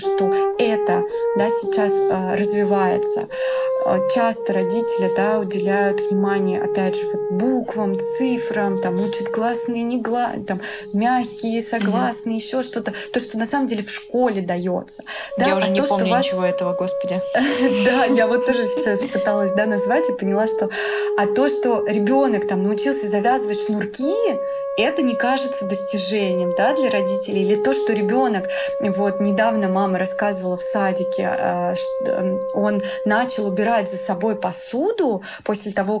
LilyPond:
\new Staff \with { instrumentName = "horn" } { \time 4/4 \tempo 4 = 55 g'8 gis'8 ais'8 g'8 gis'4 c''4 | ais'4 gis'2 ais'4~ | ais'4 gis'2.~ | gis'2 cis''2 |
b'4. cis''8 b'8 a'8 gis'4~ | gis'2 cis''2 | c''4 gis'4 cis''2 | c''1 | }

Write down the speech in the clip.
что это да, сейчас а, развивается. А, часто родители да, уделяют внимание, опять же, вот буквам, цифрам, там, учат гласные, не гла... там, мягкие, согласные, mm еще что-то. То, что на самом деле в школе дается. Да? Я уже а не то, помню вас... ничего этого, господи. Да, я вот тоже сейчас пыталась назвать и поняла, что... А то, что ребенок там научился завязывать шнурки, это не кажется достижением да, для родителей. Или то, что ребенок, вот недавно мама рассказывала в садике, э, эм, он начал убирать за собой посуду после того,